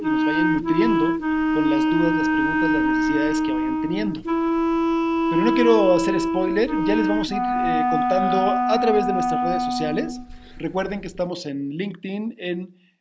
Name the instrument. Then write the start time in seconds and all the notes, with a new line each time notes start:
clarinet
0.00 D#4
0.62 E4
1.19 D#4
4.25 E4
6.65 D#4
7.27 B3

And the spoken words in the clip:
y nos vayan nutriendo con las dudas, las preguntas, las necesidades que vayan teniendo. Pero no quiero hacer spoiler, ya les vamos a ir eh, contando a través de nuestras redes sociales. Recuerden que estamos en LinkedIn, en